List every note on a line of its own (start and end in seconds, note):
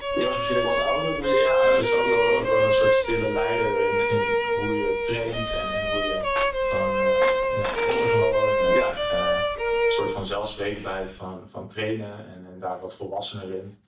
0.00 1.21 C#5
1.23 1.82 C5
1.82 2.42 A#4
2.44 3.03 C5
3.03 5.30 A#4
5.32 6.23 D#5
6.23 6.52 C#5
6.52 7.74 C5
7.74 8.32 A#4
8.32 8.92 C5
8.96 9.56 D5
9.58 10.18 A#4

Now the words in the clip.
Je was misschien ook wat ouder dan je? Ja, dus ook wel, ook wel een soort stille leider in, in hoe je traint en, en hoe je gewoon, uh, ja, gewoon uh, ja. Een soort van zelfsprekendheid van, van trainen en, en daar wat volwassener in.